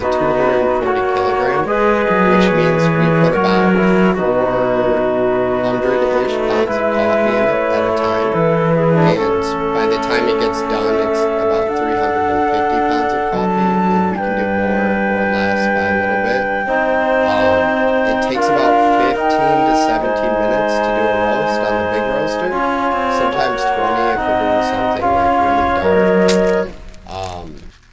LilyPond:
<<
  \new Staff \with { instrumentName = "flute" } { \time 4/4 \tempo 4 = 72 b'4 cis''4 dis''4 cis''4~ | cis''4 b'2. | e''4 cis''4 b'4 a'4~ | a'4 e''4 fis''2 |
a''4 g''2.~ | g''2 f''4 g''4 | gis''1 | fis''2 f''4 dis''4 | }
  \new Staff \with { instrumentName = "clarinet" } { \time 4/4 fis'2 b'2 | ais'4 fis'2. | b'4. a'4 gis'8 a'4~ | a'1~ |
a'4 b'2. | c''2 ais'2 | c''2. cis''4~ | cis''4 dis''4 cis''2 | }
  \new Staff \with { instrumentName = "trombone" } { \time 4/4 dis'4 fis'4 gis'2 | fis'8 e'8 dis'2. | e'2~ e'8. d'16 cis'4~ | cis'2 d'2~ |
d'1 | dis'2 f'4 dis'4~ | dis'2. f'4 | fis'8 f'8 dis'4 f'4 ais'4 | }
  \new Staff \with { instrumentName = "cello" } { \time 4/4 b4 ais4 gis8 fis8 e4 | fis4 b,2 b8 a8 | gis4 a4 e4 a4~ | a2 d'2 |
fis4 g2. | c'2 d'4 dis'4 | gis2. cis'8 c'8 | ais4 c'4 cis'4 fis4 | }
>>